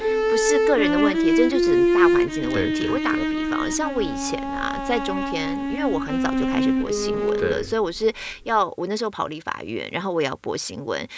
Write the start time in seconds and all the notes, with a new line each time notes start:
0.00 A4
0.76 D4
1.13 E4
1.52 F4
2.28 D#4
3.80 C#4
6.07 C4
6.85 G#3